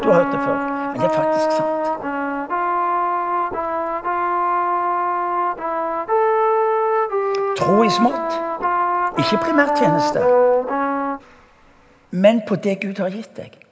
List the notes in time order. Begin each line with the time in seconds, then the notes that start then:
0.00 C#4
0.97 D#4
2.02 C#4
2.49 F4
3.53 E4
4.04 F4
5.57 E4
6.07 A4
7.09 G4
7.59 F4
8.09 E4
8.61 F4
9.16 E4
9.64 D4
10.16 B3
10.68 C#4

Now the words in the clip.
Du har hørt det før. Men det er faktisk sant. Tro i smått. Ikke primærtjeneste, men på det Gud har gitt deg